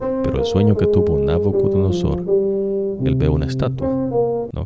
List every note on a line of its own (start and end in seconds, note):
0.00 0.37 C4
0.37 0.74 A#3
0.74 1.49 G#3
1.52 1.88 G3
1.88 2.26 F3
2.27 2.99 G3
2.99 3.74 C3
3.80 4.11 C4
4.11 4.48 A#3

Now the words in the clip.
Pero el sueño que tuvo Nabucodonosor, él ve una estatua, ¿no?